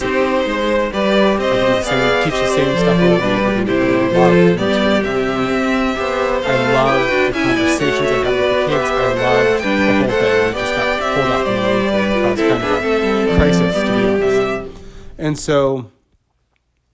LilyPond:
<<
  \new Staff \with { instrumentName = "violin" } { \time 4/4 \tempo 4 = 131 c''2 d''4 dis''4 | f''4 dis''8 d''2~ d''8 | c''2 d''4 e''4~ | e''2 f''4 g''4 |
gis''4 fis''8 e''8 d''4 e''4 | fis''4 g''4 fis''4 g''4 | e''4 d''2 e''4~ | e''4 d''2 e''4 | }
  \new Staff \with { instrumentName = "violin" } { \time 4/4 g'4 c''4 b'4 c''4 | d''4 c''4. b'16 a'16 b'4 | g'4 a'4 g'2~ | g'4 c''2 b'4 |
e''8 d''8 cis''4 b'4 c''16 b'16 c''8~ | c''4 b'4 c''4 d''4~ | d''8 c''4. b'4 a'8 gis'8 | a'2 g'2 | }
  \new Staff \with { instrumentName = "viola" } { \time 4/4 dis'2 g'2 | gis'4 g'4 a'8 f'8 d'8 g'16 f'16 | e'4 f'4 b4 c'4~ | c'4 g'4 a'4 g'8 fis'8 |
e'4 fis'2 g'4 | a'4 d'4 a'4 g'4~ | g'2~ g'8 f'8 e'8 d'8 | c'2 b4 g4 | }
  \new Staff \with { instrumentName = "cello" } { \time 4/4 c'4 gis4 g4 c'4 | b4 c'4 f4 g4 | c4 f4 g4 c4 | c'4 b4 a4 e'8 d'8 |
cis'8 b8 a4 b2 | a4 g4 a4 b4 | c'4 g2 c'8 b8 | a8 g8 f4 g4 c4 | }
>>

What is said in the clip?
sit there. I could do the same, teach the same stuff over and over again because I loved the material. I loved the conversations I had with the kids. I loved the whole thing, and it just got pulled out from underneath me and caused kind of a crisis, to be honest. And so,